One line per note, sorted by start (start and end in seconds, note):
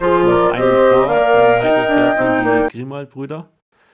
0.00 0.52 F3
0.00 0.54 F4
0.00 0.28 G#4
0.00 0.26 C5
0.26 0.56 A#4
0.26 0.53 D5
0.55 1.07 C4
0.55 1.08 G4
0.55 1.07 C5
0.55 1.08 D#5
1.07 1.61 A#3
1.07 2.16 A#4
1.07 1.60 D5
1.07 1.62 F5
1.60 1.88 D#4
1.60 2.41 D#5
1.60 2.68 G5
1.88 2.15 D4
2.16 2.43 C4
2.16 2.68 D#4
2.43 2.68 A#3
2.43 2.68 D5